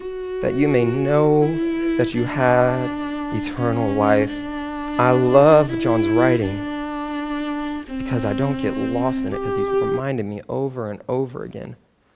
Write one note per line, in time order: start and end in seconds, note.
0.00 1.41 F#4
1.41 2.12 E4
2.13 3.56 D4
3.58 4.28 C#4
4.28 5.69 D4
5.69 6.40 E4
6.41 7.84 D4
7.88 9.31 C4
9.31 10.00 G4